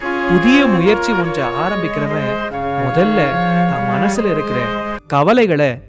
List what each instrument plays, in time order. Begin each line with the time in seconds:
0.00 cello C#4, saxophone F4, oboe G#4, flute C#5
0.42 cello C4
0.83 cello A#3, oboe A#4
1.24 oboe C#5
1.67 cello G#3, saxophone G#4, flute D#5
2.09 oboe C5
2.49 cello C#3, oboe C#5, flute F5
2.92 cello D#3
3.31 cello F3
3.77 cello G3
4.14 cello G#3, oboe C5, flute D#5